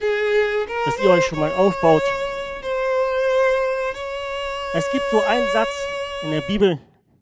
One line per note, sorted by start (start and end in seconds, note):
0.00 0.66 G#4
0.67 0.97 A#4
0.97 1.30 C5
1.33 2.62 C#5
2.62 3.94 C5
3.94 6.58 C#5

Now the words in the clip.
dass ihr euch schon mal aufbaut. Es gibt so einen Satz in der Bibel,